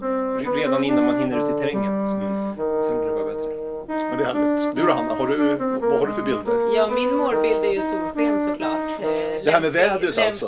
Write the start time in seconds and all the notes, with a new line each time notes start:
0.00 C4
0.44 B3
0.64 C4
0.87 D4
1.30 D3
1.72 G3
2.56 D#3
3.87 D#4
4.32 D4
4.74 D#4
5.37 D4
5.58 C4
5.80 A#3
6.03 G#3
6.44 A#3
6.87 B3
7.31 D#3
7.76 D#4
8.14 D4
8.59 D#4
9.01 D#3